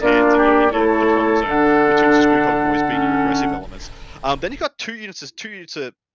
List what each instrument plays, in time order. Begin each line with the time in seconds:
0.00 bassoon A#3, clarinet D4, oboe F4, flute D5
0.37 oboe G4
0.70 bassoon A3, clarinet E4, oboe A4, flute C#5
1.44 bassoon D3, clarinet D4, flute F#5
2.87 clarinet C#4